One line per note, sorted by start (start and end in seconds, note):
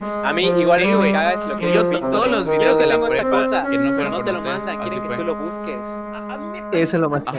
0.01 0.41 G#3
0.41 0.81 F3
0.82 1.22 G3
1.22 1.60 G#3
1.60 2.00 F3
2.00 2.20 C3
2.24 2.44 C#3
2.44 3.20 D#3
3.20 3.61 C4
3.61 4.02 C#4
4.02 7.24 G#3